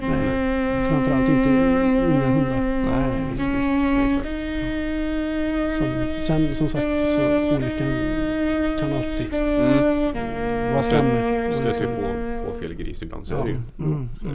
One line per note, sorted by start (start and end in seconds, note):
0.00 3.38 C4
3.38 4.22 C#4
4.23 6.74 D#4
6.74 7.59 D4
7.61 9.30 D#4
9.31 10.13 D4
10.13 12.67 A#3